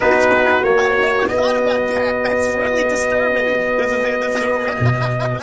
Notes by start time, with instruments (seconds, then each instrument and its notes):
0.00 tuba B3, trombone D#4, horn F#4, trumpet B4
0.63 tuba A#3, trombone F#4, trumpet C#5
1.28 tuba B3, horn B4, trumpet D#5
4.79 tuba B2